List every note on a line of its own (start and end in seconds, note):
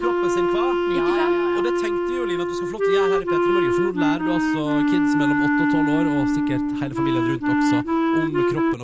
0.00 2.75 F4
2.77 3.23 G4
3.24 3.92 F4
3.92 4.15 D4
4.16 4.62 D#4
4.62 6.92 D4
6.92 7.38 E4
7.38 7.84 D4
7.84 8.30 E4
8.31 8.54 F4
8.54 8.74 E4